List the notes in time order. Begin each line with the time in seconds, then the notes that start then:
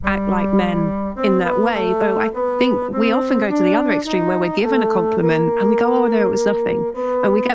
0.03 G3
1.15 C4
1.42 B3
1.74 A3
2.33 B3
2.91 C4
3.48 D4
4.04 D#4
4.62 A3
5.20 A#3
6.93 B3